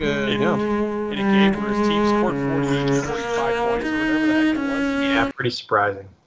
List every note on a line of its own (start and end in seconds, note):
0.01 1.15 G#3
1.15 1.53 G3
1.54 2.28 G#3
2.28 3.04 C#3
3.04 3.80 A#3
3.82 4.55 D#4
4.55 5.31 C#4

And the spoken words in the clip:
A, in, yeah. a, ga- in a game where his team scored 40, 45 points or whatever the heck it was. And, Yeah, pretty surprising.